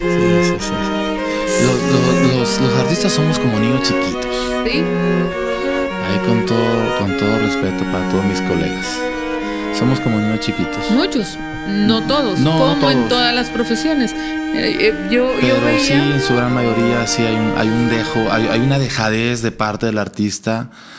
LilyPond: <<
  \new Staff \with { instrumentName = "violin" } { \time 4/4 \tempo 4 = 102 c''4 dis''4 c''4 cis''4 | dis''2 cis''4 dis''4 | cis''2. dis''4 | f''4 fis''2. |
f''2. g''4~ | g''1~ | g''2 gis''4 g''4 | f''2 g''2 | }
  \new Staff \with { instrumentName = "violin" } { \time 4/4 gis'4 ais'4. gis'4. | ais'4 gis'4. fis'4. | gis'4 fis'4 ais'4 b'8 ais'8 | gis'4 ais'2 b'4~ |
b'4 ais'2.~ | ais'1~ | ais'2 c''4 g'4 | c''4 ais'2. | }
  \new Staff \with { instrumentName = "viola" } { \time 4/4 f'4 dis'2 cis'8 c'8 | ais4 b4 cis'4 b4~ | b8 b,8 ais8 cis'8 fis'2 | cis'2. dis'4~ |
dis'2 d'4 dis'4~ | dis'1~ | dis'1~ | dis'4 d'4 dis'4 d'4 | }
  \new Staff \with { instrumentName = "cello" } { \time 4/4 f4 g4 gis8 fis8 f4 | g4 gis4 ais4 b4 | f4 ais4 fis4 b4 | cis'4 fis2 b8 ais8 |
gis4 ais2 dis4~ | dis1 | dis'4 d'4 c'4 ais4 | gis4 ais4 dis2 | }
>>